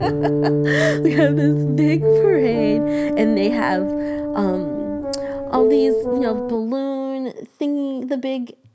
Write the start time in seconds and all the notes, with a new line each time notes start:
0.00 D3
1.99 A3
2.53 D4
5.01 C#4
5.54 A3
6.03 B3